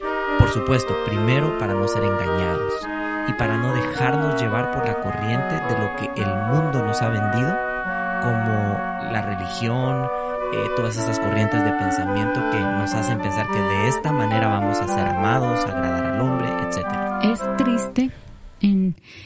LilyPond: <<
  \new Staff \with { instrumentName = "flute" } { \time 4/4 \tempo 4 = 107 dis''2. d''4 | dis''2 cis''4 fis''8 e''8 | dis''2 cis''2 | dis''2 cis''2~ |
cis''4. d''2 e''8~ | e''8 fis''4 g''2 a''8 | ais''4 a''8 g''8 f''8 g''4 f''8 | e''4 d''2 c''4 | }
  \new Staff \with { instrumentName = "oboe" } { \time 4/4 ais'4 c''2 ais'4~ | ais'4 gis'2 fis'4~ | fis'4 gis'2 fis'4~ | fis'1~ |
fis'2~ fis'8 b'4 a'8~ | a'4. b'4. c''8 d''8~ | d''4 b'4 a'8 b'8 c''8 d''8 | g'4 a'4 g'8 f'8 e'4 | }
  \new Staff \with { instrumentName = "clarinet" } { \time 4/4 g'2 f'2 | g'4 dis'4 f'8 dis'8 cis'4 | b2. ais4 | b2 ais2~ |
ais4. b4 fis'4 e'8~ | e'8 d'2.~ d'8 | g'4 d'8 e'8 f'4 e'8 d'8 | c'2 b4 g4 | }
  \new Staff \with { instrumentName = "bassoon" } { \time 4/4 dis'8 d'8 c'8 ais8 a4 ais4 | dis4 gis4 cis'8 b8 ais4 | b8 ais8 gis8 fis8 e8 cis8 fis8 e8 | dis8 cis8 b,4 fis2~ |
fis4. b2 cis'8~ | cis'8 d'8 cis'8 b8 a8 g8 fis4 | g8 a8 b8 c'8 d'8 g8 a8 b8 | c'4 f4 g4 c4 | }
>>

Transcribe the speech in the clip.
Por supuesto, primero para no ser engañados y para no dejarnos llevar por la corriente de lo que el mundo nos ha vendido, como la religión, eh, todas esas corrientes de pensamiento que nos hacen pensar que de esta manera vamos a ser amados, agradar al hombre, etc. Es triste en